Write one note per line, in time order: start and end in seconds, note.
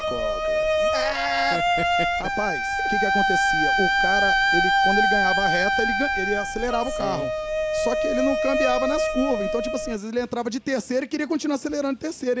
0.00 1.11 D#5
1.14 2.23 F5
2.23 6.68 G5
6.68 9.96 D#5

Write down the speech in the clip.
cobra. É! Rapaz, o que que acontecia? O cara, ele quando ele ganhava a reta, ele, ele acelerava o carro. Só que ele não cambiava nas curvas. Então, tipo assim, às vezes ele entrava de terceira e queria continuar acelerando de terceira.